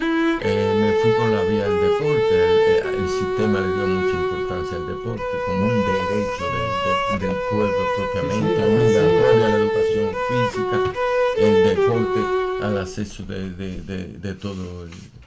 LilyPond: \new Staff \with { instrumentName = "violin" } { \time 4/4 \tempo 4 = 148 e'4 a'2. | gis'4 a'2 fis'4~ | fis'1~ | fis'8. b'2. cis''16~ |
cis''4.~ cis''16 b'2~ b'16~ | b'8. a'2.~ a'16~ | a'4 b'4 fis'4 b'4 | a'4 g'8 fis'2~ fis'8 | }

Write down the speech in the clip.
eh, me fui por la vía del deporte. El, eh, el sistema le dio mucha importancia al deporte como un derecho de- Sí. de- del pueblo propiamente, obligatorio a la educación física, el deporte al acceso de, de, de, de todo el-